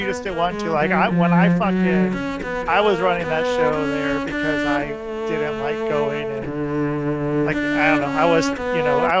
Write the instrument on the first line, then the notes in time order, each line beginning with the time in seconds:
cello
0.00 B3
0.28 A#3
0.49 G#3
0.80 F#3
1.10 F3
1.61 F#3
2.13 C#4
2.43 B3
2.66 A#3
3.22 B3
3.73 C#4
4.31 D4
4.81 A3
6.45 D3
7.53 D4
8.02 C#4
8.56 B3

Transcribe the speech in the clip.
you just didn't want to. Like I when I fucking I was running that show there because I didn't like going and like I don't know. I was, you know, I